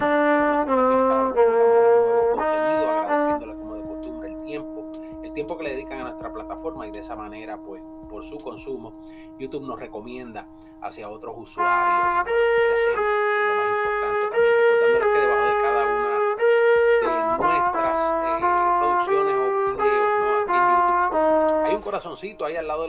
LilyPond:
\new Staff \with { instrumentName = "trombone" } { \time 4/4 \tempo 4 = 88 d'4 c'4 ais4. dis'8~ | dis'8 d'8 dis'2.~ | dis'1~ | dis'1~ |
dis'4 f'4 ais'4 gis'4~ | gis'4 ais'4 gis'2 | ais'4 e'8 f'8 e'4 f'4 | g'4 gis'4 f'4 dis'4 | }